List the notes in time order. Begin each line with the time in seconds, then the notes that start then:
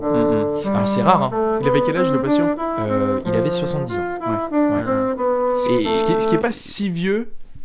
0.00 D3
0.63 G3
1.30 A3
1.61 B3
1.95 C4
2.25 D4
2.56 E4
2.88 C4
3.24 F3
3.88 F4
4.20 E4
4.50 D4
4.85 C4
5.16 B3
5.84 A3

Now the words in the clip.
Mm, mm. Alors, c'est rare, hein. Il avait quel âge le patient? Euh, il avait 70 ans. Ouais. Mm, mm. Ce qui, Et- ce qui- ce qui est pas si vieux